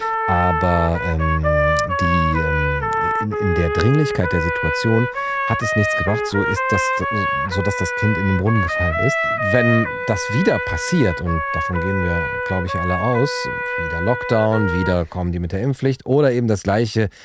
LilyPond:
\new Staff \with { instrumentName = "trumpet" } { \time 4/4 \tempo 4 = 128 a'2 b'8 cis''8 d''4 | cis''4 b'4 a'4 gis'4~ | gis'4 b'2 cis''4 | dis''4 gis'8 ais'8 c''4 cis''4 |
b'2 cis''8 dis''8 e''4 | dis''4 b'2. | cis''4 b'2 cis''4 | b'2. ais'4 | }